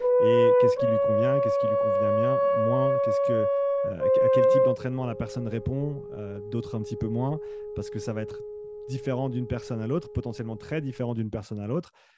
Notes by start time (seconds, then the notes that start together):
0.00 B4
0.76 C#5
3.99 C5
4.76 G#4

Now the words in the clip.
et qu'est-ce qui lui convient, qu'est-ce qui lui convient bien, moins, qu'est-ce que euh, à quel type d'entraînement la personne répond, euh, d'autres un petit peu moins, parce que ça va être différent d'une personne à l'autre, potentiellement très différent d'une personne à l'autre,